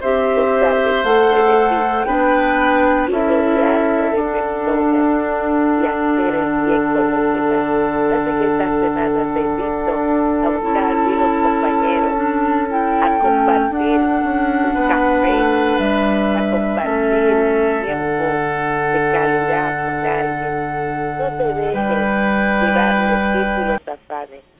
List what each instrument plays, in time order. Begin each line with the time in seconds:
0.00 bassoon C4, clarinet G4, oboe C5, flute E5
1.03 bassoon A3, clarinet A4, flute F#5
2.04 bassoon B3, clarinet D4, oboe B4, flute G5
3.09 bassoon C#4, clarinet E4, oboe A4, flute E5
4.15 clarinet D4, bassoon D4, flute F#5
6.25 bassoon D3
9.58 bassoon D4
10.62 bassoon C#4, clarinet E4, flute A5
12.15 clarinet D4
12.68 clarinet E4, flute G5
13.20 bassoon A3, clarinet C#4
13.70 bassoon D4, clarinet D4, flute F#5
14.23 bassoon C#4
14.73 bassoon B3, oboe B4
15.26 bassoon A3
15.78 bassoon G3, flute E5
16.81 bassoon A3, clarinet C#4, oboe A4
17.84 bassoon D3, clarinet D4, flute F#5
21.73 bassoon G3, oboe B4, flute G5